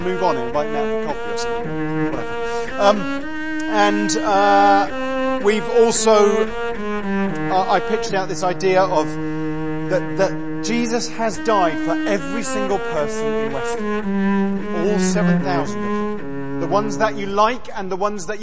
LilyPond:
\new Staff \with { instrumentName = "cello" } { \time 4/4 \tempo 4 = 111 ais4 a4 ais4 dis4 | ais4 c'8 cis'8 dis'2 | d'4 c'4 ais4 a4 | ais8 gis8 g8 dis8 ais4 dis4~ |
dis1~ | dis4 dis'4. cis'8 c'8 ais8 | a4 ais8 gis8 g4 gis8 fis8 | f8 cis8 gis4 cis2 | }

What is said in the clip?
move on and invite them out for coffee or something, or whatever. Um, and uh, we've also, uh, I pitched out this idea of that, that Jesus has died for every single person in Weston. All 7,000 of them. The ones that you like and the ones that